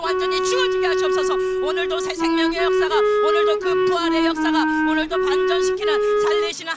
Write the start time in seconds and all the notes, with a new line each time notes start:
0.03 F#4
2.17 E4
2.55 F#4
2.88 G#4
3.59 F#4
3.98 E4
4.32 D#4
5.10 F#4
5.77 G#4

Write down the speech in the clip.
완전히 죽어지게 하시옵소서. 오늘도 새 생명의 역사가 오늘도 그 부활의 역사가 오늘도 반전시키는 살리시는